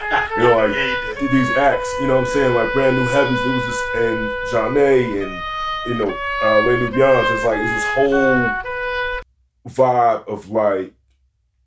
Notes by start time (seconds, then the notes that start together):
0.00 G#4
0.29 A4
0.56 B4
1.15 C#5
1.70 B4
5.19 D#5
6.07 C#5
6.91 C5
7.50 G#4
8.10 F#4
8.64 B4